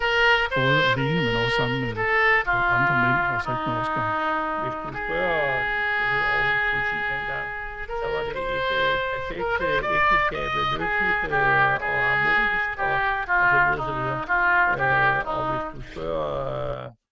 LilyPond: \new Staff \with { instrumentName = "oboe" } { \time 4/4 \tempo 4 = 122 ais'4 c''4 ais'2 | a'4 f'2 dis'4~ | dis'2 gis'2~ | gis'1 |
ais'4 c''2 ais'8 c''8 | d''4 dis''4 gis'4 g'4 | gis'2 g'4 f'4 | dis'4 f'4 g'4 dis'4 | }